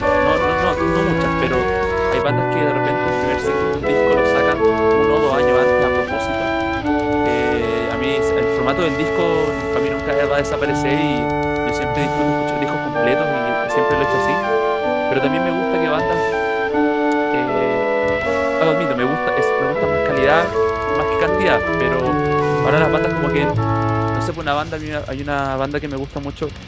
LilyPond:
<<
  \new Staff \with { instrumentName = "trumpet" } { \time 4/4 \tempo 4 = 79 d''4 cis''2 b'4~ | b'4 e''8 d''8 cis''4 d''4 | g''4 fis''4 e''2~ | e''2 fis''2~ |
fis''4 g''4 a''4 g''4~ | g''4 a''8 g''8 fis''4 e''4~ | e''4 d''4 e''8 d''8 cis''4 | d''4 cis''8 b'4. a'4 | }
  \new Staff \with { instrumentName = "horn" } { \time 4/4 cis''8 b'4. ais'4 fis'4~ | fis'4 e'2 fis'4 | e'4 a'2.~ | a'1~ |
a'4 d''2. | c''8 ais'8 a'2 b'4 | cis''4 b'2 a'4~ | a'8 gis'8 a'4. gis'8 e'4 | }
  \new Staff \with { instrumentName = "trombone" } { \time 4/4 d'8 fis'8 g'8 cis'8 fis'8 e'8 d'4~ | d'8 cis'8 b4 a4 b4 | e'4 d'4 cis'2~ | cis'2 d'2~ |
d'4. e'8 f'4. d'8 | e'2 d'2 | cis'4 fis'4 e'2 | d'8 e'8 fis'4 e'8. d'16 cis'4 | }
  \new Staff \with { instrumentName = "tuba" } { \time 4/4 b4 e4 fis4 b,4 | b8 a8 gis4 a4 b4 | cis'4 d'4 a2~ | a2 d2 |
d'4 ais4 a8 g8 a8 b8 | c'4 cis'4 d'4 gis4 | ais4 b8 a8 gis4 a8 cis'8 | fis8 e8 d4 e4 a,4 | }
>>